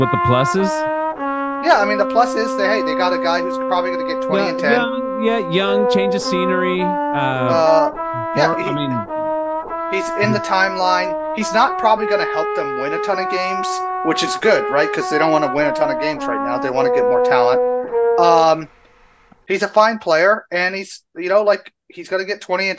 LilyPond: \new Staff \with { instrumentName = "trombone" } { \time 4/4 \tempo 4 = 104 f'4 dis'4 cis'4 c'4~ | c'1~ | c'4.~ c'16 b4 c'4 d'16~ | d'8. c'8 d'8 e'2 dis'16~ |
dis'8. e'2 dis'4 e'16~ | e'16 fis'8 gis'2 fis'4~ fis'16~ | fis'4 gis'4 fis'4 dis'4 | cis'4 b2 ais4 | }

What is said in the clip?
with the pluses? Yeah, I mean the plus is they hey they got a guy who's probably going to get twenty yeah, and ten. Young, yeah, young, change of scenery. Uh, Uh, yeah, for- I mean, he's in the timeline. He's not probably going to help them win a ton of games, which is good, right? Because they don't want to win a ton of games right now. They want to get more talent. Um, he's a fine player, and he's you know like he's going to get twenty and